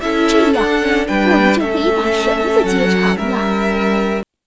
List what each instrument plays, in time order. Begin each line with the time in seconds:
0.00 cello C#4, viola E4, violin A4 E5
0.54 cello D4, viola D4, violin F#5
0.81 viola C#4
1.06 cello G3, viola D4, violin B4 G5
1.59 cello A3, viola C#4, violin A4 E5
2.63 cello F#3, violin F#5
3.17 cello G3, violin A#4 E5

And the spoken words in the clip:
这样我们就可以把绳子接长了。